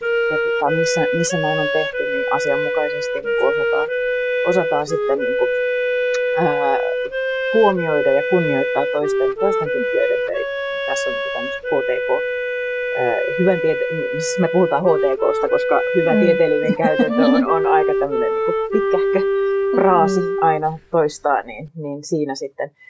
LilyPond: \new Staff \with { instrumentName = "clarinet" } { \time 4/4 \tempo 4 = 93 ais'4 b'4 cis''4 b'4~ | b'4 ais'4 b'4. gis'8 | b'2. c''4 | b'2 g'8 a'8 b'4 |
cis''2 b'2~ | b'2. g'8 a'8 | b'2 c''8 d''8 g'4 | a'4 g'2. | }